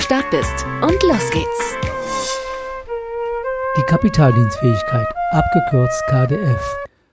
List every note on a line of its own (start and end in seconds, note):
0.00 0.84 C#5
0.86 1.14 C5
1.16 1.70 A#4
1.70 2.84 C5
2.87 3.43 A#4
3.43 3.98 C5
3.98 4.55 C#5
4.55 5.12 D#5
5.14 5.70 F5
5.70 6.28 D#5
6.29 6.85 C#5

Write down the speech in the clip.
Start bist und los geht's. Die Kapitaldienstfähigkeit, abgekürzt KDF,